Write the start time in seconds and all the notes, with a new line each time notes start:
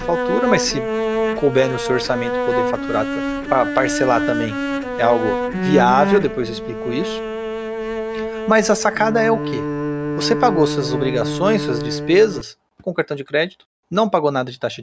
0.00 B3
0.69 A3
1.36 A#3
2.06 B3
2.74 C#4
3.45 D4
4.48 C#4
4.82 B3
5.52 F#3
5.86 G3
6.23 A3
8.96 D3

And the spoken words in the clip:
fatura, mas se couber no seu orçamento poder faturar, parcelar também é algo viável, depois eu explico isso. Mas a sacada é o quê? Você pagou suas obrigações, suas despesas com cartão de crédito, não pagou nada de taxa